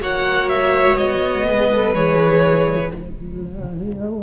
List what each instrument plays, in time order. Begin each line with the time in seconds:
0.00 cello A#3, viola F#4, violin C#5 F#5
0.48 violin E5
0.96 cello B3, violin D#5
1.45 viola G#4, violin B4
1.72 viola A4
1.94 cello E3, viola G#4, violin C#5